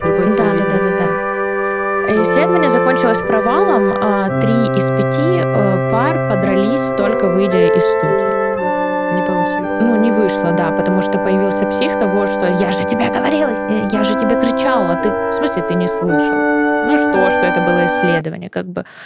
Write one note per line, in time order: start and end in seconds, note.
0.00 2.14 G3
0.00 2.15 G4
0.00 2.13 B4
0.00 4.27 D5
2.14 3.21 F3
2.14 3.23 A4
2.14 3.21 C5
3.21 4.29 G3
3.21 7.51 G4
3.21 4.26 B4
4.26 6.41 C3
4.26 9.62 C5
4.26 8.56 E5
6.41 6.94 C4
6.98 7.51 B3
7.51 8.04 A3
7.51 8.58 A4
8.04 8.57 G3
8.56 9.63 F#3
8.56 13.93 D4
8.56 9.62 A5
9.62 13.92 G3
9.62 13.94 B4
9.62 16.05 G5
13.92 14.99 C4
13.92 16.07 E4
13.92 14.99 C5
14.99 16.07 C#4
14.99 15.53 A#4
15.55 17.16 A4
16.07 17.13 D4
16.07 18.21 D4
16.07 17.14 F#5
17.13 18.21 B3
17.13 18.21 B4
17.13 18.21 G5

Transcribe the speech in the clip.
другой тебе да, видно да, да, да, да. Исследование закончилось провалом. А, три из пяти э, пар подрались только выйдя из студии. Не получилось. Ну, не вышло, да, потому что появился псих того, что я же тебе говорил, я же тебе кричал, а ты, в смысле, ты не слышал. Ну что, что это было исследование, как бы